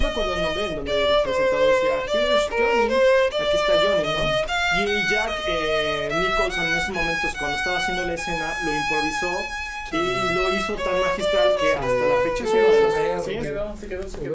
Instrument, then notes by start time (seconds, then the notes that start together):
violin
0.00 D#5
0.87 D5
1.25 C5
2.07 D5
2.51 A#4
2.89 C5
3.31 D5
4.03 D#5
4.48 F5
4.86 F#5
5.26 D#5
6.09 E5
6.49 F#5
6.93 G#5
7.34 F#5
8.16 G#5
9.91 E5
10.77 C#5
11.19 D5
11.57 C#5
11.82 B4
12.43 A4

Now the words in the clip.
No recuerdo el nombre en donde el presentador decía Here's Johnny. Aquí está Johnny, ¿no? Y Jack eh, Nicholson en esos momentos cuando estaba haciendo la escena lo improvisó y lo hizo tan magistral que Sí. hasta la fecha es Se uno quedó de los soberbio. sí, Se es- quedó, se quedó, se quedó.